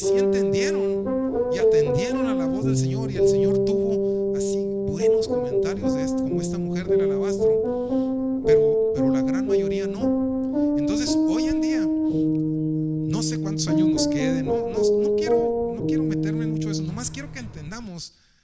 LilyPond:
\new Staff \with { instrumentName = "tuba" } { \time 4/4 \tempo 4 = 114 g2 c'8 b8 a8 b8 | c'4 c4 g2~ | g4. a8 b8 g8 c'4 | f4 g4 a8 b8 c'4 |
a4 c'4 g4 c'4 | d'4 dis'2 dis4~ | dis2 dis'8 d'8 c'8 ais8 | gis4 ais4 dis2 | }